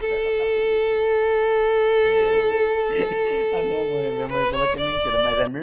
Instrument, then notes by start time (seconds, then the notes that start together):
violin
0.00 A4
4.29 B4
4.53 C#5
4.77 D5